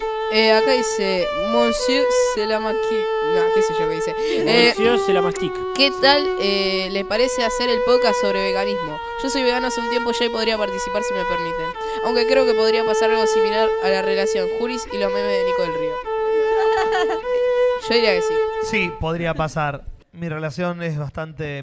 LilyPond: \new Staff \with { instrumentName = "violin" } { \time 4/4 \tempo 4 = 101 a'2 d''4 b'4 | a'1 | g'4 fis'2. | b'2. ais'4~ |
ais'4.~ ais'16 b'2 a'16~ | a'1~ | a'4 b'2 a'4~ | a'4 b'4 a'2 | }